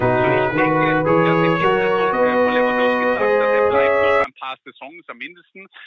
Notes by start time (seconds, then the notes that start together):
0.00 B2 D#4 F#4 B4
0.25 C#3
0.51 D#3 F#4 B4
1.05 E3 G#4 C#5
1.59 F#3 F#4 A#4
2.11 B3 B4 D#5
3.17 G#3 G#4 C5
3.70 C#4 C#5 E5